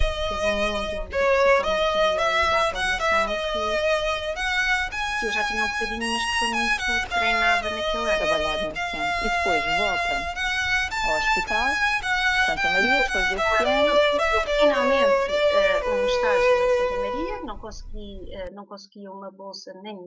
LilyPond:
\new Staff \with { instrumentName = "violin" } { \time 4/4 \tempo 4 = 110 dis''2 cis''4 dis''4 | e''4 fis''8 e''8 dis''2 | fis''4 gis''2 ais''4 | gis''8 fis''8 f''4 dis''2 |
f''2. fis''4 | a''4 gis''4 fis''4 g''4 | fis''8 e''8 d''4 e''8 d''8 cis''4 | d''4 b'2. | }